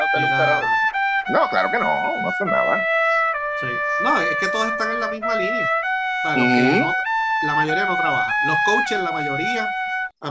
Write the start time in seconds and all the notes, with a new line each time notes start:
0.00 G5
0.61 A5
0.93 G5
1.25 F#5
2.46 E5
3.33 D5
5.21 E5
5.82 F#5
7.05 A5
7.68 F#5
8.28 G#5
8.85 F#5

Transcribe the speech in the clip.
a hacer un No, claro que no, no hacen nada. Sí. No, es que todos están en la misma línea. la mayoría no trabaja. Los coaches, la mayoría, a